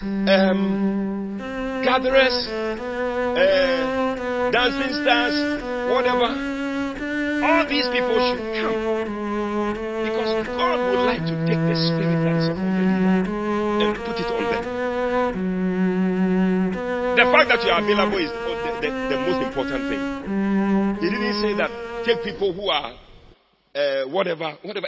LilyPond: \new Staff \with { instrumentName = "cello" } { \time 4/4 \tempo 4 = 86 g2 c'4 b8 a8 | b4 c'4 b8 cis'8 d'4 | b4 cis'4 d'4 b4 | a4 gis4 a4 b4 |
e2 fis4 gis4 | ais4 b4 fis2 | b4 ais8 gis8 ais4 c'4 | cis'4 g4 gis4 ais4 | }